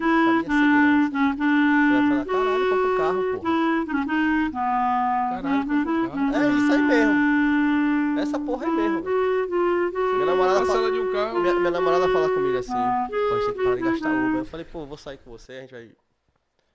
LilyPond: \new Staff \with { instrumentName = "clarinet" } { \time 4/4 \tempo 4 = 133 e'4 d'4. cis'8 d'4~ | d'4 fis'2~ fis'8 e'8~ | e'8 dis'16 cis'16 dis'4 b2 | cis'8 d'8 e'8 cis'8 d'2~ |
d'2. e'4 | fis'4 f'4 fis'2~ | fis'4 f'4 fis'2 | b4 gis'4 fis'8 e'8 dis'4 | }